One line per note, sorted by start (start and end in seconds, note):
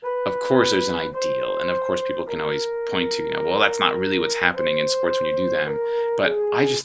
0.02 1.13 B4
1.13 2.26 C5
2.27 4.53 A#4
4.54 5.67 C5
5.67 6.23 A#4
6.23 6.80 G#4